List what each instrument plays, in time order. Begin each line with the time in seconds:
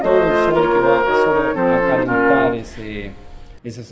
0.00 bassoon A3, clarinet F#4, oboe C5, flute D#5
0.26 clarinet F4
0.54 bassoon A#3, oboe A#4, flute C#5
0.81 flute C5
1.02 bassoon D#3, clarinet F#4, flute C#5
1.31 clarinet D#4
1.54 bassoon F3, clarinet C4, oboe A4, flute C5
1.81 clarinet C#4
1.94 clarinet D#4
2.04 bassoon A#2, clarinet C#4, oboe F4, flute A#4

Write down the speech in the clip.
todo el sol y que va solo a calentar ese, esos